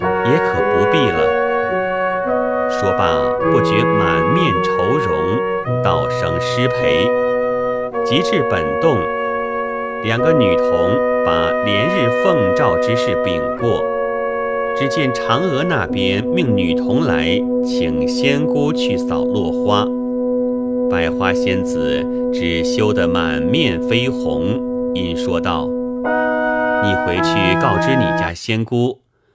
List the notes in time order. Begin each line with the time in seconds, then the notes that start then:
0.00 F#3 F#4 A#4 C#5
0.53 G#3 B4
1.12 A#3 C#5
1.69 F#3
2.24 B3 D#5
2.85 B4
3.39 E3 G#4 C#5
4.50 F#3 F#4 A#4
5.64 B2 B4 D#5
6.80 B3
7.91 A#3 C#5
10.15 B3 B4 D#5
13.57 A#3 C#5
15.83 B3 B4 D#5
26.04 D#4 F#5
27.15 E3 E4 G#5
27.74 D#4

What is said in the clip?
也可不必了。说罢，不觉满面愁容，道声失陪。及至本洞，两个女童把连日奉诏之事禀过，只见嫦娥那边命女童来请仙姑去扫落花，百花仙子只羞得满面绯红。因说道：“你回去告知你家仙姑，